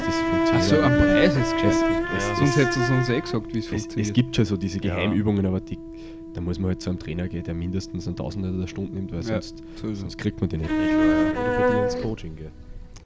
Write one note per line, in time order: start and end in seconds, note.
0.00 0.67 E4
0.68 1.34 D4
1.38 2.01 E4
2.01 3.32 F4
3.32 10.66 E4
10.68 11.34 D#4
11.35 12.01 B3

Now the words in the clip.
das Ach funktioniert. so, einfach am. Preis ist es Es, gescheitert. es, Ja. Sonst es, hätten sie uns eh gesagt, wie es es, funktioniert. es gibt schon so diese Ja. Geheimübungen, aber die, da muss man halt zu einem Trainer gehen, der mindestens einen Tausender der Stunde nimmt, weil Ja. sonst, so es. sonst kriegt man die nicht. Eh klar, ja. Oder bei dir ins Coaching gehen.